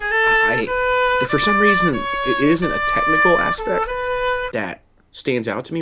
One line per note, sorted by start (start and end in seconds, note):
0.00 0.62 A4
0.66 1.28 B4
1.28 1.92 D5
1.92 2.57 C#5
2.61 3.57 D5
3.57 3.87 A4
3.87 4.51 B4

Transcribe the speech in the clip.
I, I for some reason it isn't a technical aspect that stands out to me.